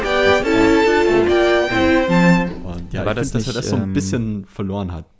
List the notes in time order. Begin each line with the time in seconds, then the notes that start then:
0.00 B3 G4 D5 G5
0.42 C#4 E4 A4 A5
0.85 D4 F4
1.05 A3
1.26 A#3 D5 G5
1.70 C4 E4 C5
2.07 F3 C4 A5